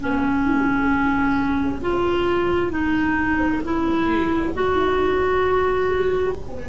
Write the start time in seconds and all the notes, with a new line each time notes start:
0.00 C#4
1.81 F4
2.71 D#4
3.64 E4
4.54 F#4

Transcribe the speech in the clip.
tan absurdo el tema de ser igualdad. Por explico. Si una persona llega a un pueblo, se le descompone